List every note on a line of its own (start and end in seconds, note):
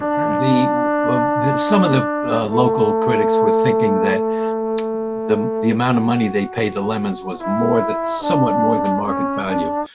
0.00 2.44 D4
2.48 5.76 A3
5.76 7.39 F#4
7.39 8.21 E4
8.21 9.03 D4
9.06 9.47 C#4
9.49 9.86 D4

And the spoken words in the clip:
right. the, well, the some of the uh, local critics were thinking that the the amount of money they paid the lemons was more than somewhat more than market value.